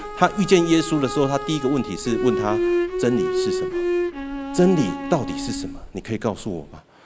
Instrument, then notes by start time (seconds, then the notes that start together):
viola
0.00 G#4
2.05 F#4
2.48 F4
2.88 F#4
3.71 F4
4.12 C#4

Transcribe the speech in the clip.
他遇见耶稣的时候，他第一个问题是问他：真理是什么？真理到底是什么？你可以告诉我吗？